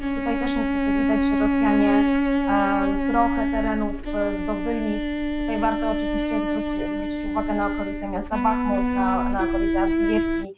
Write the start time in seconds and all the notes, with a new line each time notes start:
0.00 C#4
4.04 D4
8.31 B3
9.38 E4